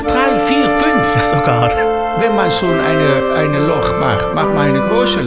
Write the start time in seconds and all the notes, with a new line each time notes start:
0.00 D4 A4 D5 F5
1.74 A3 C5
2.61 C4 G4 E5
3.06 D5
3.50 F3 A4
4.36 G3 G4 B4
4.82 F4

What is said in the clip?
drei, vier, fünf. Sogar. Wenn man so eine, eine Loch macht, macht man ein großes